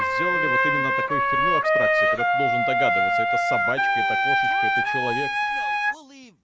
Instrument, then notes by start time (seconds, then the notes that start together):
trumpet
0.00 C5
1.08 C#5
1.63 D#5
2.17 F5
3.76 G5
4.85 G#5